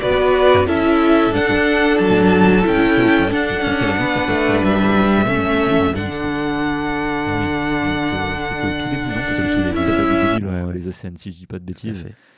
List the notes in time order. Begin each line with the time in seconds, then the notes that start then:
0.00 B3 F#4 B4 D5
0.66 C#4 E4 A4 E5
1.31 D4 F#5
1.98 F#3 A5
2.62 C#4 E4 G5
3.28 D4 F#5
3.61 C#4
3.96 B3 B4
4.28 A3
4.63 G3 E5
5.26 A3 C#4 A4
5.94 D3 D4 F#5
9.09 D4
9.71 C#4 E4 E5